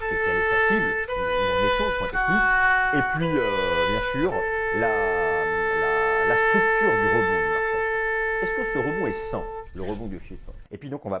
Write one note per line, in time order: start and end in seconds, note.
0.00 1.07 A4
1.08 2.12 B4
2.12 3.19 F#4
3.20 4.28 B4
4.31 9.66 A4